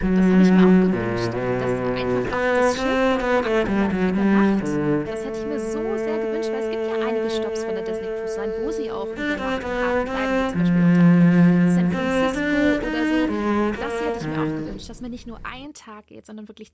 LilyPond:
\new Staff \with { instrumentName = "cello" } { \time 4/4 \tempo 4 = 131 fis2 ais,4 b,4~ | b,4 b4 c'4 b8 a8 | g8 fis8 g4 d4 a4~ | a1~ |
a1 | d'8 c'8 b4 c'4 f4~ | f2 c'4 d'4 | dis'4 gis4 ais4 dis4 | }